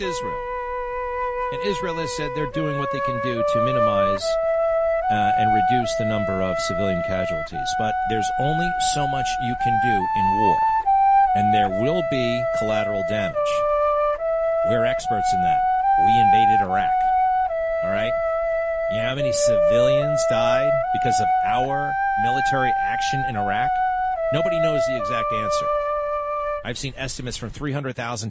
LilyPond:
\new Staff \with { instrumentName = "flute" } { \time 4/4 \tempo 4 = 72 b'2. cis''4 | d''4 e''4 fis''4 e''4~ | e''4 fis''2~ fis''8 g''8 | a''4 g''8 fis''8 e''2 |
d''4 e''4 fis''4 g''4 | fis''4 e''2 d''4 | e''4 fis''4 g''2 | fis''4 e''4 d''2 | }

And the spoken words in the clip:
Israel. And Israel has said they're doing what they can do to minimize uh, and reduce the number of civilian casualties. But there's only so much you can do in war, and there will be collateral damage. We're experts in that. We invaded Iraq. All right? You know how many civilians died because of our military action in Iraq? Nobody knows the exact answer. I've seen estimates from 300,000